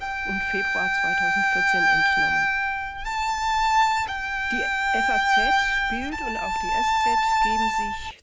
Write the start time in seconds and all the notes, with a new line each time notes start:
0.00 G5
3.05 A5
4.07 G5
6.11 A5